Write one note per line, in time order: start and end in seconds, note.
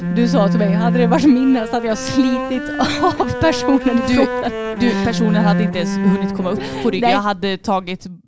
0.00 1.24 F3
1.24 1.88 A#3
1.93 2.53 C4
2.53 3.17 D4
3.20 3.81 B3
3.81 4.13 C4
4.13 4.45 B3
4.46 4.76 A3
4.76 5.09 G3
5.09 5.72 F3
5.74 6.38 G3
6.39 7.02 C3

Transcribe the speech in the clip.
Du sa till mig, hade det varit min häst hade jag slitit av personen ifrån den. Du, personen hade inte ens hunnit komma upp på ryggen. Jag hade tagit